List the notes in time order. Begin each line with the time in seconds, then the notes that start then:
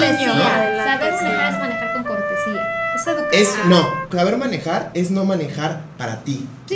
0.00 G5
1.01 F5
1.51 E5
2.04 D5
2.53 E5
3.05 D5
3.58 C5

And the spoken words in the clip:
¿no? Adelante, Saber manejar es manejar con cortesía. Es educación. Es no, saber manejar es no manejar para ti, Sí.